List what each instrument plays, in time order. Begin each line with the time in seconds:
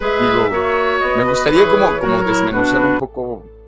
0.00 bassoon G#3, clarinet G#4, oboe B4, flute E5
0.49 bassoon A#3, clarinet F#4, oboe C#5
0.98 bassoon B3, flute D#5
1.26 oboe B4
1.52 bassoon E3, clarinet G#4, flute C#5
2.00 bassoon F#3, clarinet F#4, oboe A#4
2.25 clarinet E4
2.51 bassoon B2, clarinet D4, oboe F#4, flute B4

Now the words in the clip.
digo, me gustaría como, como desmenuzar un poco